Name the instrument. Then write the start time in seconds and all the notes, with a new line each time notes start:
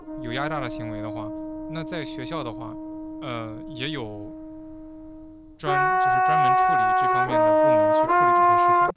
trombone
0.00 D#4
5.66 F#4
7.29 D#4
8.07 F4